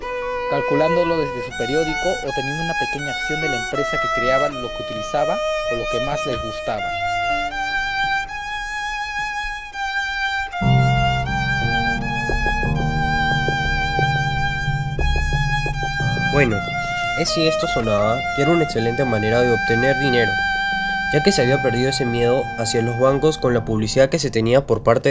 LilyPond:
\new Staff \with { instrumentName = "violin" } { \time 4/4 \tempo 4 = 80 b'2 fis''4 gis''4 | fis''4 e''4 dis''2~ | dis''4 f''4 g''4 gis''4~ | gis''4 g''4 f''4 g''4 |
gis''4 g''2. | gis''4 g''4 f''4 dis''8 f''16 dis''16 | f''4 g''2.~ | g''1 | }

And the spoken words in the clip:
calculándolo desde su periódico o teniendo una pequeña acción de la empresa que creaba lo que utilizaba o lo que más les gustaba. Bueno, es si esto sonaba que era una excelente manera de obtener dinero, ya que se había perdido ese miedo hacia los bancos con la publicidad que se tenía por parte